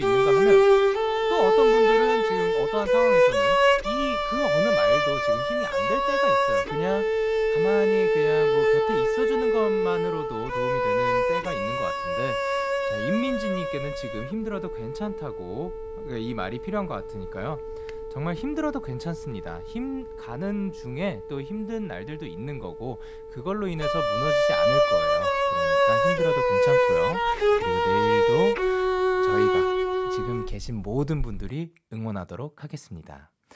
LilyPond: \new Staff \with { instrumentName = "violin" } { \time 4/4 \tempo 4 = 63 g'4 a'2 b'8 cis''8 | d''2 cis''4 a'4~ | a'2. b'4 | cis''2. a'4~ |
a'1~ | a'1~ | a'4 d''4. cis''4 b'8~ | b'8 ais'16 gis'16 ais'4 fis'2 | }